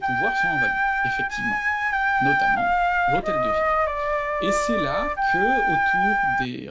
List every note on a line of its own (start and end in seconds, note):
0.01 1.29 G5
1.29 1.91 G#5
1.91 2.56 G5
2.56 3.21 F5
3.22 3.86 D#5
3.86 5.15 D5
5.16 6.45 G5